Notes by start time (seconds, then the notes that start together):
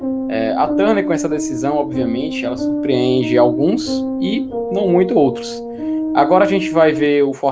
0.00 C4
0.66 D4
1.29 D#4
1.93 C4
2.57 D4
3.20 D#4
3.86 C4
4.51 A#3
5.78 D#4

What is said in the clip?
É, a Turner, com essa decisão, obviamente, ela surpreende alguns e não muito outros. Agora a gente vai ver o